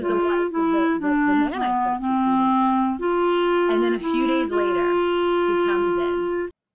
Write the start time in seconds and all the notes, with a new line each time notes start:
0.00 F4
0.50 E4
0.99 D4
1.53 B3
1.99 C4
2.99 F4
4.00 E4
4.49 F4